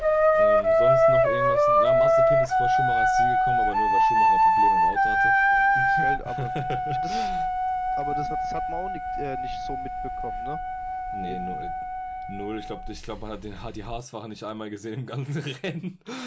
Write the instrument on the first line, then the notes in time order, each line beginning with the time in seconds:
flute
0.00 D#5
0.63 E5
1.24 C#5
1.55 D5
1.84 E5
2.48 F#5
3.71 A5
4.94 G5
6.17 F#5